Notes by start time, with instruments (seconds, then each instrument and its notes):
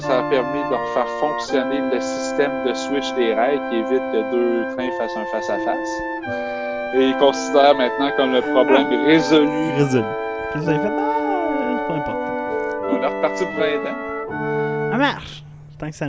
0.00 tuba D4, trombone F4, horn D5, trumpet A5
0.72 tuba A#3, trumpet A#5
1.46 tuba C4, trombone E4, horn C5, trumpet G5
4.77 trombone F4, tuba F4, trumpet A5
5.52 tuba E4
6.21 tuba B3, horn D5, trumpet G5
6.95 tuba C4, trombone E4, horn C5
7.33 horn A#4
7.68 tuba C#4, horn A4, trumpet A5
8.07 trumpet G5
8.41 tuba D4, trombone D4, trumpet F#5
9.15 tuba B3, horn B4, trumpet G5
9.88 tuba C#4, trombone E4, horn A4
10.62 trombone D4, tuba D4, trumpet F#5
11.72 tuba C#4
12.06 tuba B3, horn B4
12.47 tuba A3
12.80 tuba G3, trumpet E5
13.54 tuba A3, trombone C#4, horn A4
14.28 tuba D3, trombone A3, trumpet F#5